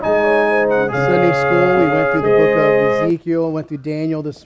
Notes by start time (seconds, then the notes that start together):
0.00 G#3 D#4 D#5 G#5
0.23 C#5
0.49 C5
0.69 F#5
0.88 C#3 G#4 C#5 F5
1.76 C#4
2.21 G#3 C5 D#5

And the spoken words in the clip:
Um, in Sunday school, we went through the book of Ezekiel, went through Daniel this